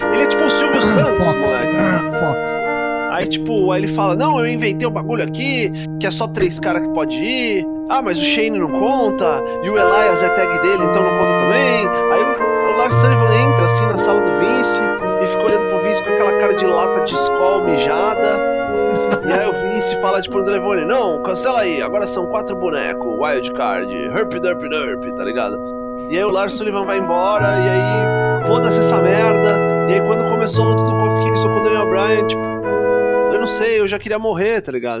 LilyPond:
<<
  \new Staff \with { instrumentName = "trumpet" } { \time 4/4 \tempo 4 = 57 ais'4 dis''4 f''4 g''4~ | g''1~ | g''4~ g''16 f''4 dis''4 d''8 c''16~ | c''16 d''4 ais'4 dis''4.~ dis''16~ |
dis''16 f''2 fis''4 dis''8.~ | dis''1~ | dis''2 fis''4 e''4~ | e''4 cis''2 b'4 | }
  \new Staff \with { instrumentName = "horn" } { \time 4/4 f'4 ais'2.~ | ais'1~ | ais'16 c''2 a'4 ais'8 a'16~ | a'16 ais'4 f'4 ais'4 b'8 ais'16~ |
ais'16 gis'4 cis''8 b'8 ais'4 b'8.~ | b'1~ | b'2~ b'8 a'8 gis'4~ | gis'4 e'2. | }
  \new Staff \with { instrumentName = "trombone" } { \time 4/4 d'4 dis'4. d'8 dis'4~ | dis'1~ | dis'4~ dis'16 f'2~ f'8 dis'16~ | dis'16 f'4 d'4 dis'4 gis'8 fis'16~ |
fis'16 f'8 dis'8 cis'4 fis'4.~ fis'16~ | fis'1~ | fis'4. e'8 dis'4 b4~ | b4 a2 b4 | }
  \new Staff \with { instrumentName = "tuba" } { \time 4/4 gis4 g8 dis8 ais4 dis4~ | dis2~ dis16 dis'4. d'16~ | d'16 c'8 ais8 a4 f4 ais8.~ | ais16 ais,4 gis4 fis4 gis8.~ |
gis16 cis'8 b8 ais8 gis8 fis4 b8.~ | b1~ | b2 b,4 e4~ | e4 a,4 a4 gis4 | }
>>